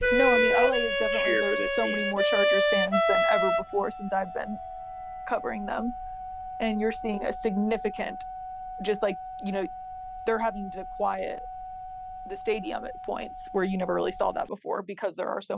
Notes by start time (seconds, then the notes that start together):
0.01 B4
0.72 C#5
2.17 D5
2.91 E5
3.62 F#5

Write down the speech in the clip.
No, I mean LA is definitely there's so team. many more Chargers fans than ever before since I've been covering them. And you're seeing a significant just like, you know, they're having to quiet the stadium at points where you never really saw that before because there are so